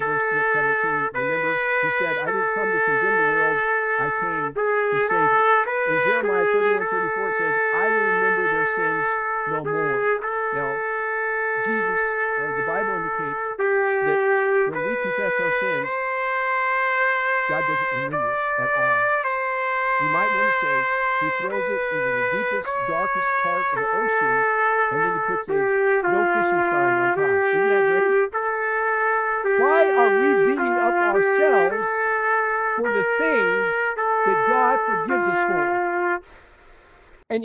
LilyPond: \new Staff \with { instrumentName = "trumpet" } { \time 4/4 \tempo 4 = 53 a'4 b'4 a'2 | gis'8 a'8 b'8 gis'8 a'2~ | a'8 gis'8 a'2. | g'4 b'4 c''2 |
d''4 c''2 b'4 | cis''4 a'4. g'8 f'4 | g'4 a'4 g'4 f'8 g'8 | a'4 ais'4 a'4 f'4 | }